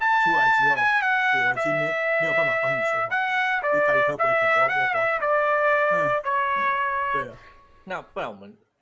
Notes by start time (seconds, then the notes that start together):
0.00 A5
0.76 G#5
1.01 F#5
1.55 E5
3.10 F#5
3.62 D5
4.18 E5
4.68 F#5
4.94 E5
5.21 D5
6.23 C#5